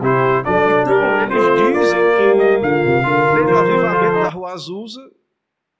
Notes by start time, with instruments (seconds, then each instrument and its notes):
0.00 tuba C3, trombone E4, horn G4, trumpet C5
0.44 tuba F#3, trombone D4, horn A4, trumpet D5
0.87 tuba G3, horn G4, trumpet A#4
1.29 tuba A3, trombone C4, horn F4, trumpet C5
1.73 tuba A#3, trombone A#3, trumpet D5
2.17 tuba G3, horn G4
2.38 trumpet D#5
2.61 tuba D3, horn F4, trumpet F5
2.85 tuba C3
3.03 tuba D3, trombone F4, horn A#4
3.29 tuba D#3
3.46 tuba F3, trumpet C5
3.68 trombone C4
3.89 trombone F4, horn A4
4.14 trombone D#4